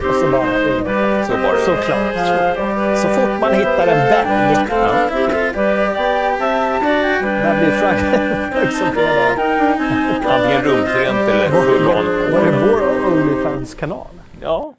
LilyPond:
<<
  \new Staff \with { instrumentName = "flute" } { \time 4/4 \tempo 4 = 141 c''2 d''4 dis''4~ | dis''4 f''4 d''2 | e''4 f''4 g''4 f''4 | e''4 d''4 g''4 a''4~ |
a''8 g''2.~ g''8~ | g''8 a''8 ais''4 g''4 gis''4 | g''8 f''8 dis''4 d''4 c''4~ | c''4 b'4 c''2 | }
  \new Staff \with { instrumentName = "clarinet" } { \time 4/4 g'4 c''4 b'4 c''4~ | c''2~ c''8 b'4. | c''2 b'4 a'4 | g'8 a'8 b'4 d''4 e''4 |
d''4 b'2. | c''4 d''4 ais'4 c''4 | d''4 g'8 c''4 b'8 g'4 | gis'4 g'2. | }
  \new Staff \with { instrumentName = "cello" } { \time 4/4 dis'2 g'2 | gis'2 g'2~ | g'4 a'4 d'4 c'8 d'8 | e'8 f'8 g'2. |
fis'4 d'2. | dis'4 f'4 dis'2 | d'4 dis'8 f'8 g'4 dis'4 | d'2 dis'2 | }
  \new Staff \with { instrumentName = "bassoon" } { \time 4/4 c'4 gis4 g4 c'8 ais8 | gis8 g8 f4 g2 | c'8 b8 a4 g4 a8 b8 | c'4 g4 b4 c'4 |
d'4 g2. | c'4 ais4 dis'8 d'8 c'4 | b4 c'4 g4 c'4 | f4 g4 c2 | }
>>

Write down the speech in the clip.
och så bara urartar det. så bara Såklart. Såklart. Så fort man hittar en väg. Ja. När blir frag, frag som fredag? Antingen rumsrent eller full on vår, var det vår Onlyfans-kanal? Ja,